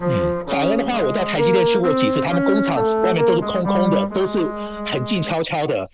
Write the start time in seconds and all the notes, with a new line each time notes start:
0.00 F3
0.45 C#3
0.91 G#3
1.36 A#3
1.82 C4
2.27 C#4
2.74 A3
3.16 A#3
3.40 G#3
3.63 G3
4.09 G#3